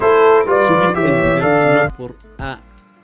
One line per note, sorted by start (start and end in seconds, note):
0.00 0.46 A3
0.00 0.46 E4
0.00 0.47 A4
0.00 0.46 C5
0.46 0.69 G3
0.46 0.93 F4
0.46 0.94 B4
0.46 0.95 D5
0.71 0.95 F3
0.93 1.42 E3
0.93 1.40 G4
0.93 1.42 C#5
0.93 1.42 E5
1.40 1.90 D3
1.40 1.87 A4
1.40 1.89 D5
1.40 1.89 F5